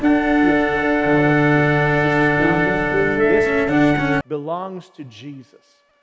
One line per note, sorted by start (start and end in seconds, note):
0.00 1.04 D4
0.00 3.43 D4
0.00 4.21 A4
0.00 3.19 F#5
1.04 2.36 D3
2.39 2.64 E3
2.64 2.90 F#3
2.91 3.16 G3
3.16 3.68 A3
3.16 3.68 E5
3.45 3.69 C#4
3.68 4.20 D3
3.68 3.95 D4
3.68 4.21 F#5
3.98 4.21 C#4